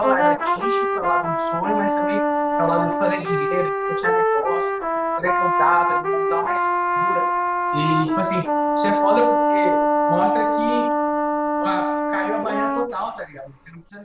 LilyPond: \new Staff \with { instrumentName = "trombone" } { \time 4/4 \tempo 4 = 149 c'8 d'8 e'16 f'16 g'4 f'8 e'4 | d'1 | g'2 a'4 g'4 | e'4 f'2 g'4 |
f'1 | e'4 d'2.~ | d'1~ | d'2. cis'4 | }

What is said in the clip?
o lado artístico, é o lado do sonho, mas também é o lado de fazer dinheiro, de fechar negócio, fazer contrato, de montar uma estrutura. E, tipo assim, isso é foda porque mostra que ó, caiu a barreira total, tá ligado? Você não precisa